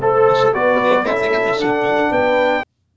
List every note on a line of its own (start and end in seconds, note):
0.00 0.53 A3
0.00 0.53 A4
0.00 0.52 C5
0.52 1.07 B3
0.52 1.05 F#4
0.52 1.05 B4
0.52 1.06 D5
1.05 1.57 C#4
1.05 1.57 E4
1.05 2.11 A4
1.05 1.59 E5
1.57 2.10 D4
1.57 2.63 D4
1.57 2.12 F#5
2.11 2.63 B3
2.11 2.63 B4
2.11 2.63 G5